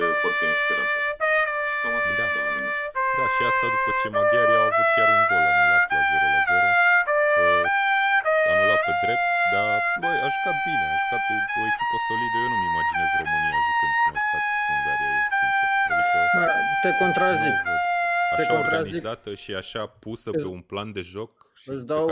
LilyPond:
\new Staff \with { instrumentName = "trumpet" } { \time 4/4 \tempo 4 = 102 d''2 dis''8 d''4.~ | d''4 c''2 d''4 | e''4 f''4 g''4 f''4 | d''4 g''4 dis''4 f''4~ |
f''4 g''2~ g''8 gis''8 | ais''2 g''8 gis''8 ais''4 | gis''2 g''4 f''4 | g''2 f''2 | }